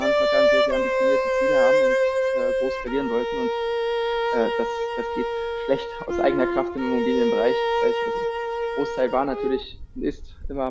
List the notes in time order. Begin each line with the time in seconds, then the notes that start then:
0.00 D5
0.70 C5
2.86 A#4
6.06 F4
6.76 A#4
9.25 G#4